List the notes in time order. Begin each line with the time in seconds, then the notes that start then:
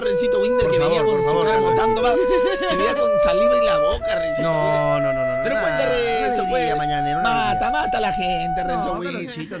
0.00 B4
0.97 A4
1.97 B4
2.47 C#5
2.95 D5
4.00 E5
5.99 F#5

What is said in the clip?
a Rencito Winder Por que favor, venía con su favor, cara botando, va, que venía con saliva en la boca, Rencito No, no, no, no. Pero no, Renzo, una alegría pues. Mata, mata a la gente, Renzo No, Winder.